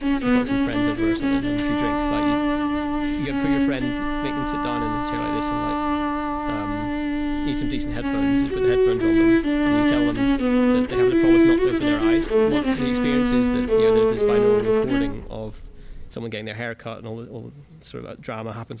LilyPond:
\new Staff \with { instrumentName = "viola" } { \time 4/4 \tempo 4 = 127 cis'8 b8 cis'8 d'8 e'8 cis'8 d'4~ | d'2. cis'4 | d'1~ | d'1~ |
d'4 cis'4 fis'4 e'4 | d'4. cis'8 b4 fis'8 e'8~ | e'8 fis'16 e'16 d'8 e'8 a8 d'16 c'16 b4~ | b4 a4 gis4 a8 cis'8 | }